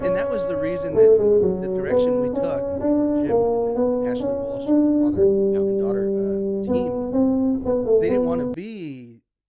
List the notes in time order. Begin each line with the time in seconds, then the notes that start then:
0.00 C#4
0.94 A3
1.17 G#3
1.41 F#3
1.89 B3
2.33 C#4
2.80 D4
3.28 A#3
3.75 B3
4.20 C#4
4.66 D4
5.15 G3
6.67 B3
7.12 C4
7.65 B3
7.85 A3
8.08 B3